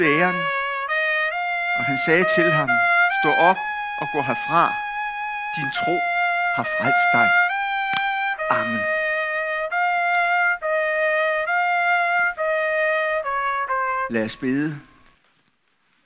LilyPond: \new Staff \with { instrumentName = "trumpet" } { \time 4/4 \tempo 4 = 136 cis''2 dis''4 f''4~ | f''4 dis''4 f''4 g''4 | gis''1~ | gis''4 f''2 dis''8 f''8~ |
f''4 g''2 dis''4~ | dis''2 f''2 | dis''2 f''2 | dis''2 cis''4 c''4 | }